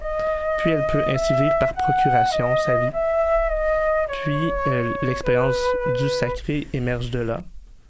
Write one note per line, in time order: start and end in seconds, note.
0.00 1.13 D#5
1.13 1.72 E5
1.74 2.31 F#5
2.31 2.89 D#5
2.92 3.49 E5
3.49 4.07 D#5
4.07 5.23 C#5
5.23 6.40 B4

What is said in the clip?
Puis elle peut ainsi vivre par procuration sa vie. Puis euh, l'expérience du sacré émerge de là.